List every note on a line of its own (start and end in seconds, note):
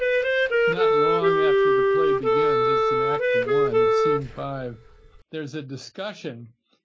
0.00 0.23 B4
0.23 0.48 C5
0.50 0.74 A#4
0.76 1.21 A4
1.21 2.20 G4
2.22 3.20 A4
3.20 3.44 B4
3.46 3.70 G#4
3.71 4.20 A4